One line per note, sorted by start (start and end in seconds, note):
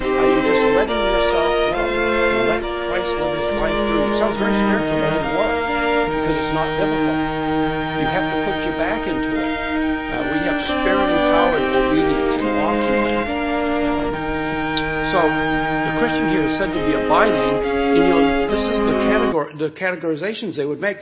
0.00 0.86 C4
0.00 0.86 D#4
0.00 0.43 G4
0.00 0.86 C5
0.43 0.87 A4
0.86 1.73 A#3
0.86 4.34 F4
0.86 1.72 A#4
0.86 1.30 D5
1.30 1.73 D#5
1.72 2.61 A3
1.72 2.59 C5
1.72 2.60 F5
2.61 3.48 A#3
2.61 10.66 A#4
2.61 4.35 D5
3.50 4.36 G#3
4.34 4.78 G3
4.34 5.64 D#4
4.34 5.22 D#5
4.78 5.22 D#3
5.22 6.07 A#3
5.22 6.09 F5
5.66 6.08 D4
6.07 8.89 D#3
6.07 10.65 D#4
6.07 9.34 G5
8.90 10.19 D#4
9.34 9.78 F5
9.81 12.42 G5
10.19 10.62 D4
10.66 11.08 C4
10.66 11.51 D4
10.66 11.53 D5
11.08 11.52 B3
11.51 11.97 C4
11.51 13.25 D#4
11.51 12.39 G4
11.98 12.39 A#3
12.39 13.26 G#3
12.39 13.26 C5
12.39 14.12 F5
13.26 14.13 A#3
13.26 14.12 D4
13.26 16.74 A#4
14.12 16.74 D#3
14.12 17.60 D#4
14.12 16.72 G5
16.72 17.61 C4
16.72 18.91 G#4
16.72 17.59 D#5
17.61 18.47 C#4
17.61 18.48 F5
18.47 19.33 G#3
18.47 19.33 C4
18.47 19.33 D#5
18.91 19.33 F#4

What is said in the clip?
are you just letting yourself go and let Christ live His life through you? It sounds very spiritual, but it doesn't work because it's not biblical. You have to put your back into it. Uh, we have spirit-empowered obedience and law keeping. Um, so the Christian here is said to be abiding, and you know this is the categor- the categorizations they would make.